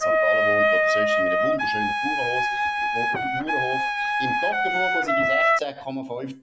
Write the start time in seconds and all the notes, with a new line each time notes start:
0.00 D#5
1.58 G#5
3.15 F#5
3.47 G#5
4.52 F#5
5.07 E5